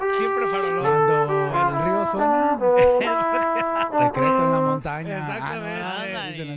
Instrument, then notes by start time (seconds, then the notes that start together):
trombone
0.00 G4
0.83 A4
1.28 G4
1.53 F4
1.72 E4
2.18 D4
2.59 B3
3.05 E4
3.91 D4
4.14 C4